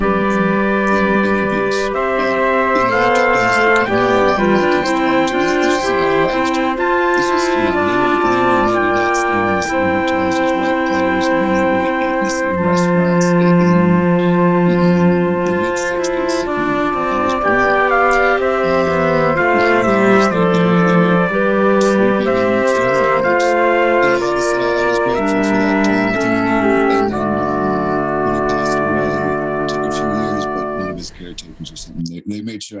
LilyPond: <<
  \new Staff \with { instrumentName = "trumpet" } { \time 4/4 \tempo 4 = 62 d''2 e''4 f''4 | g''2. a''4~ | a''4 g''2.~ | g''4 a''2.~ |
a''2 g''8 f''8 e''4 | f''8 e''8 d''2 e''4 | f''4 d''4 e''2 | d''1 | }
  \new Staff \with { instrumentName = "flute" } { \time 4/4 b'2 c''2 | d''8 b'8 c''2. | d''2 c''2~ | c''1~ |
c''4 d''2 c''4~ | c''2 b'4 c''4~ | c''4 ais'2 a'8 g'8 | fis'1 | }
  \new Staff \with { instrumentName = "clarinet" } { \time 4/4 g'2. a'4 | g'8 f'8 e'8 f'8 g'8 e'8 f'4~ | f'2 e'2~ | e'4 f'2.~ |
f'2 g'2 | f'8 g'8 a'4 g'2 | f'2 d'4 cis'4 | a1 | }
  \new Staff \with { instrumentName = "cello" } { \time 4/4 g2 c'4 b8 a8 | b8 g16 d'16 c'8 d'8 e'8 c'8 f'8 e'8 | d'8 c'8 ais4 c'2~ | c'4 f2. |
f'8 e'8 d'8 c'8 b4 c'8 b8 | a8 g8 f4 g4 c'8 ais8 | a4 ais4 g4 a4 | d1 | }
>>